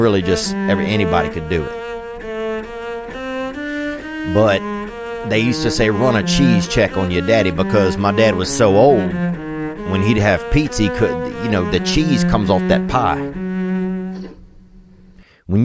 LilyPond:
\new Staff \with { instrumentName = "cello" } { \time 4/4 \tempo 4 = 135 ais8 a8 g4 a4 ais4~ | ais4 a4 ais4 c'4 | d'4 dis'4 gis4 ais4 | dis4 gis4 f4 ais8 c'8 |
cis'4 g4 gis4 cis4 | fis8 f8 dis4 gis4 ais4 | b4. ais8 gis8 fis8 f4 | fis4 cis4 fis2 | }